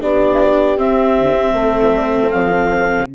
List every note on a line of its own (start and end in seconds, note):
0.00 0.76 B3
0.00 0.77 D4
0.00 1.54 G4
0.00 0.78 D5
0.76 1.53 C4
0.76 3.06 C4
0.76 2.30 E5
1.53 2.30 A3
1.53 3.06 A4
2.30 3.06 F3
2.30 3.06 F5